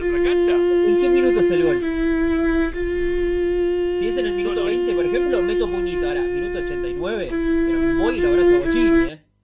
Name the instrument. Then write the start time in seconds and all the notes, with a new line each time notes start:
viola
0.00 F4
1.81 E4
2.73 F4
7.30 E4
8.17 F4
8.63 E4